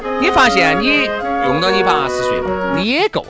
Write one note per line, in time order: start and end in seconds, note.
0.00 0.42 C4
0.00 1.61 G#4
0.00 0.63 D#5
0.00 0.22 G#5
0.22 0.42 F#5
0.42 0.85 C#4
0.42 0.82 F5
0.63 0.83 C#5
0.82 1.21 G#3
0.82 1.23 C5
0.82 1.19 D#5
1.19 1.41 C#4
1.19 2.02 C#5
1.19 1.59 F5
1.41 1.61 B3
1.62 2.03 A#3
1.62 2.63 F#4
1.62 2.02 F#5
2.02 2.44 B3
2.02 2.41 B4
2.02 2.42 D#5
2.41 2.84 F#3
2.41 2.81 A#4
2.41 2.84 C#5
2.63 2.83 C#4